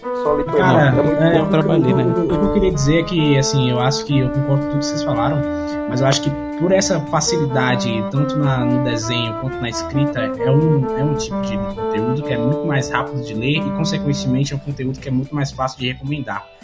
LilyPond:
\new Staff \with { instrumentName = "bassoon" } { \time 4/4 \tempo 4 = 133 b4 e'4 d'4 g4 | a4 d4 gis4 a4~ | a4 d'2.~ | d'1 |
ais8 a8 g4 c'4 d'4 | e'4 f'8 e'8 d'8 c'8 ais4 | a4 g4 a4 d4~ | d2 g2 | }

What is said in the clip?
Só li Claymore. Cara, é muito é, eu o, que- trabalhei o- na o- o que eu queria dizer é que, assim, eu acho que eu concordo com tudo que vocês falaram, mas eu acho que por essa facilidade, tanto na, no desenho quanto na escrita, é um, é um tipo de conteúdo que é muito mais rápido de ler e, consequentemente, é um conteúdo que é muito mais fácil de recomendar.